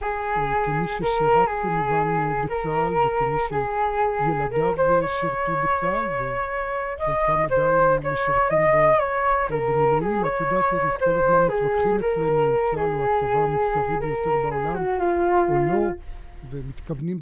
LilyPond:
\new Staff \with { instrumentName = "flute" } { \time 4/4 \tempo 4 = 120 gis'2 ais'4 gis'4~ | gis'4 ais'2 gis'4~ | gis'4 ais'8 c''8 cis''2~ | cis''2 dis''4 c''4 |
cis''4 dis''4 cis''4 ais'4 | gis'8 cis''4. c''4 gis'4 | ais'4. gis'2~ gis'8 | ais'4 gis'8 fis'8 f'2 | }